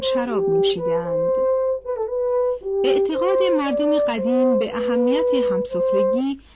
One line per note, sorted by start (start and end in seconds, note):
0.00 0.26 C5
0.27 0.77 G4
0.77 1.03 B4
1.03 1.80 C5
1.84 1.96 B4
1.96 2.07 A4
2.07 2.59 B4
2.61 3.11 G4
3.11 3.63 C5
3.63 4.15 D5
4.16 4.67 C5
4.68 5.69 B4
5.69 6.20 C5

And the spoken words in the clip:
شراب نوشیدند. اعتقاد مردم قدیم به اهمیت همسفرگی